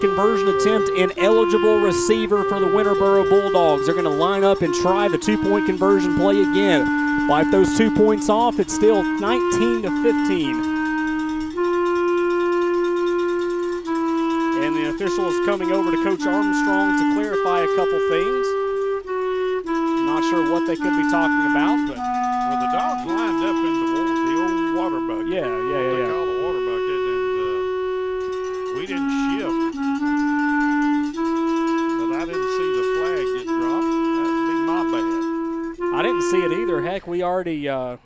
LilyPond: \new Staff \with { instrumentName = "clarinet" } { \time 4/4 \tempo 4 = 52 g'4 f'4 g'2 | f'8 dis'8 d'2~ d'8 dis'8 | f'8 d'8 dis'4 f'2 | e'4 f'8 e'8 d'4 g'4~ |
g'8 fis'8 e'4 d'4 b4 | e'2 fis'2~ | fis'4 cis'8 e'16 cis'16 d'4 e'4 | fis'4 e'2 f'4 | }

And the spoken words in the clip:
conversion attempt. Ineligible receiver for the Winterboro Bulldogs. They're going to line up and try the two point conversion play again. Wipe those two points off. It's still 19 to 15. And the official is coming over to Coach Armstrong to clarify a couple things. Not sure what they could be talking about, but Well, the dogs lined up in the wa- the old water bucket. Yeah, yeah, what yeah, They yeah. call the water bucket, and uh, we didn't shift. But I didn't see the flag get dropped. That'd be my bad. I didn't see it either. Heck, we already uh,